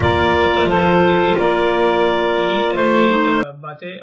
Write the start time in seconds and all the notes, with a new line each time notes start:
0.00 A#3 F4 A#4 D5
0.65 F3 A4 C5
1.37 A#3 A#4 D5
2.74 A3 C5
3.10 D#4